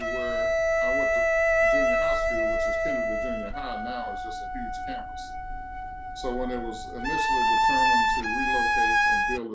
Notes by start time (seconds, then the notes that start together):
0.00 E5
3.52 F#5
7.04 A5
8.23 G#5